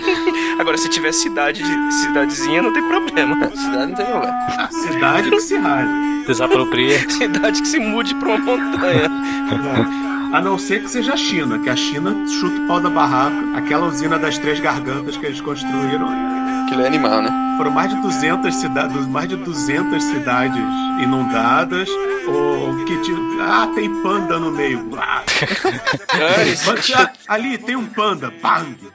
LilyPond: \new Staff \with { instrumentName = "clarinet" } { \time 4/4 \tempo 4 = 77 e'2 d'4 e'4 | d'8 cis'8 b4 e'4 d'4 | e'4 d'4 cis'2~ | cis'2 d'2~ |
d'1 | c'1~ | c'4 d'4 c'2 | g'8 f'8 e'2. | }